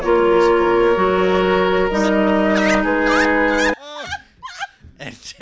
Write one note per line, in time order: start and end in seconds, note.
0.00 0.96 A#3
0.00 0.95 F4
0.00 2.83 A#4
0.00 1.88 C#5
0.95 1.90 F#3
0.95 1.88 F#4
1.89 2.85 G3
1.89 3.74 D#4
1.89 2.83 D#5
2.83 3.74 G#3
2.83 3.74 G#4
2.83 3.74 B4